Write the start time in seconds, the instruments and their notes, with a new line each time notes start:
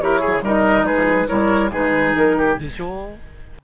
0.00 bassoon E4, clarinet G4, oboe A#4, flute C#5
0.19 clarinet G#4, oboe G#4
0.41 bassoon G3, clarinet D#4, oboe A#4, flute D#5
0.84 bassoon G#3, oboe G#4, flute B4
1.26 bassoon G3, clarinet E4, oboe A#4, flute C#5
1.71 bassoon G#3, clarinet D#4, oboe G#4, flute B4
2.14 bassoon D#3, flute A#4
2.38 oboe G4